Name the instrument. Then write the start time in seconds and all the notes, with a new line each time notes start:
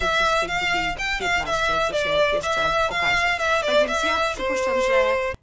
violin
0.00 E5
0.47 F5
0.98 G5
1.21 F5
1.45 E5
1.92 D5
2.42 E5
2.90 F5
3.38 E5
3.62 D5
3.87 E5
4.37 C5